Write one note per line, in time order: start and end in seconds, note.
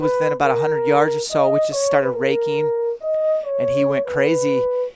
0.00 0.42 B4
0.42 1.28 A#4
1.30 1.71 D#5
1.71 2.02 C#5
2.02 2.13 B4
2.13 2.98 A#4
3.00 3.43 D#5
3.43 4.05 C#5
4.05 4.90 B4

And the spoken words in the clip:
was within about 100 yards or so, we just started raking, and he went crazy.